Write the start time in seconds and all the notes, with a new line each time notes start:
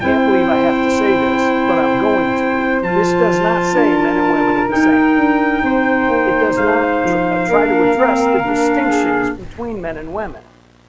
0.00 C4 E4 C5 G5
2.81 F3 F4 A5
3.73 D4 A#4
4.68 D#4 G5
5.15 D4
5.62 C4 C5
6.08 A#3
6.56 G#3 F5
7.03 F3
7.47 A#3 D4 A#4
7.95 C4
8.43 D4
8.87 G#4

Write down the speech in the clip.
can't believe I have to say this, but I'm going to. This does not say men and women are the same. It does not tr- uh, try to address the distinctions between men and women.